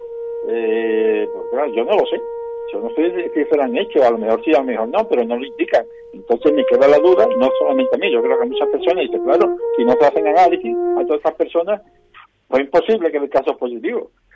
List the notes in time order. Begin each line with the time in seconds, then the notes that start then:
0.00 A#4
6.40 C5
8.00 A#4
8.50 G#4
8.79 F#4
9.07 F4
9.59 A#4
10.11 G#4
10.39 F#4
10.62 F4